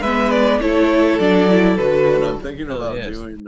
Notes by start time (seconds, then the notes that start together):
0.00 G#3 B3 B4 E5
0.30 D5
0.59 A3 E4 A4 C#5
1.19 F#3 D4 D5
1.48 E4
1.77 D3 F#4 B4